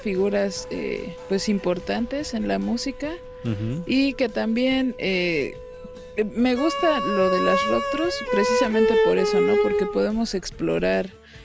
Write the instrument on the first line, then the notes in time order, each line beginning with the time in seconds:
violin
0.00 B4
6.55 C#5
8.26 B4
8.72 A4
9.15 G#4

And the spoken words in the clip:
figuras eh, pues importantes en la música. Y que también eh, me gusta lo de las Rocktros precisamente por eso no porque podemos explorar